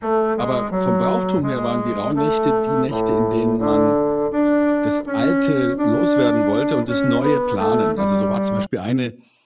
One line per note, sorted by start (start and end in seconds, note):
0.02 0.36 A3
0.36 0.70 G#3
0.70 1.42 F#3
1.42 2.14 G#3
2.15 2.87 A3
2.89 3.58 A2
3.58 4.31 D3
4.31 5.04 D4
5.06 5.77 C#4
5.77 6.85 D4
6.87 7.21 C#4
7.21 7.57 B3
7.58 7.94 A3
7.96 8.66 G3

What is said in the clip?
Aber vom Brauchtum her waren die Rauhnächte die Nächte, in denen man das Alte loswerden wollte und das Neue planen. Also so war zum Beispiel eine,